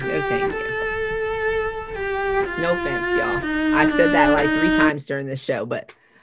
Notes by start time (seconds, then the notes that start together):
0.01 G4
0.50 A4
1.95 G4
2.44 F4
3.41 D#4
3.90 D4
4.41 D#4